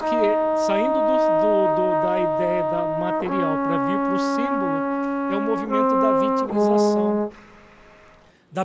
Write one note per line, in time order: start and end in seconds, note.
0.00 3.24 D#4
3.27 5.68 C#4
5.68 6.49 C4
6.50 7.31 G#3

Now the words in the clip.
que, saindo do, do, do, da ideia da material para vir para o símbolo, é o movimento da vitimização. Da